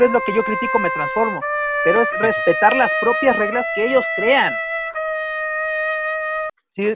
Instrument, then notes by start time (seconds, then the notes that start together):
trumpet
0.00 C5
1.41 D5
2.11 D#5
3.51 E5
4.94 D#5